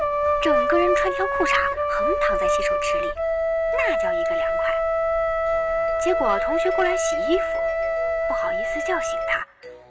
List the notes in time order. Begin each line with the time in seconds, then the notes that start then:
0.00 D5
1.04 C#5
1.75 D5
3.15 E5